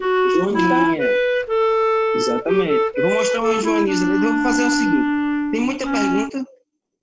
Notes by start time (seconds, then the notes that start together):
0.00 F#4
0.51 E4
0.97 B4
1.47 A4
2.45 G4
2.66 A4
2.94 B4
3.41 A4
3.63 E4
3.86 D4
5.80 C#4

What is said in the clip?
Joaninha. Exatamente. Eu vou mostrar uma joaniza. Eu vou fazer o seguinte. Tem muita pergunta.